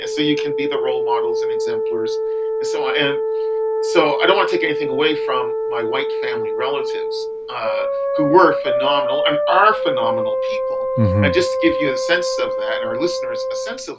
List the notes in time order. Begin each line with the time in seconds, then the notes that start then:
0.00 A4
7.60 C#5
8.63 D5
9.69 C5